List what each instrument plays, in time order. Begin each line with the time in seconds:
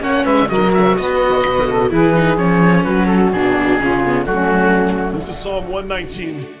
0.00 cello A#3, viola C#4, saxophone C#5, oboe F#5
0.23 cello G#3, saxophone B4, oboe E5
0.48 cello F#3, viola F#4, saxophone A#4, oboe D#5
0.73 oboe E5
0.96 cello B3, saxophone B4, oboe D#5
1.45 cello B2
1.67 saxophone A4
1.89 cello E3, viola E4, saxophone G#4, oboe B4
2.15 viola D#4
2.37 cello F3, viola C#4, oboe C#5
2.84 cello F#3, saxophone F#4, oboe B4
3.06 oboe A4
3.32 cello B2, viola D4, oboe G#4
3.78 cello C#3, viola C#4, saxophone F4
4.05 viola B3
4.25 cello F#3, viola A3, saxophone C#4, oboe F#4